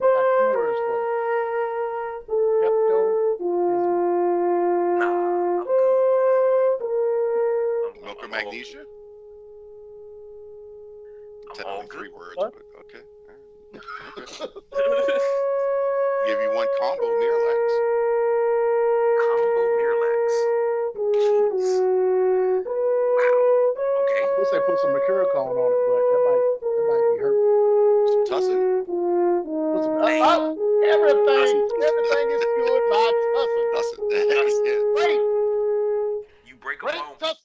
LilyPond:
\new Staff \with { instrumentName = "horn" } { \time 4/4 \tempo 4 = 53 c''8 ais'4. a'4 f'4~ | f'4 c''4 ais'4 gis'4~ | gis'1~ | gis'4 cis''2 ais'4~ |
ais'2~ ais'8 gis'8 fis'4 | b'4 cis''4. b'4 ais'8 | gis'4 fis'8 f'8 dis'4 gis'4 | ais'2 gis'2 | }